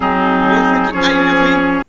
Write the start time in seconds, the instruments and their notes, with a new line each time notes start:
0.00 bassoon F#3, clarinet C4, oboe D#4, flute G#4
0.91 bassoon F3, clarinet C#4, oboe G#4, flute C#5